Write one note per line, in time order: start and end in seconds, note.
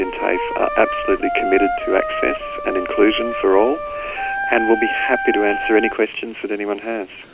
0.00 0.58 A#4
0.58 1.18 D5
1.20 1.78 F5
1.78 2.38 D#5
2.39 4.14 D5
4.14 5.92 G5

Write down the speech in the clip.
in TAFE are absolutely committed to access and inclusion for all, and we'll be happy to answer any questions that anyone has.